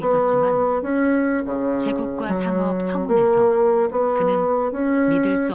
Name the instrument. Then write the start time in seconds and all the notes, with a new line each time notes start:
bassoon
0.00 B3
0.81 C#4
1.45 C#3
2.27 F#3
3.07 A#3
3.90 B3
4.71 C#4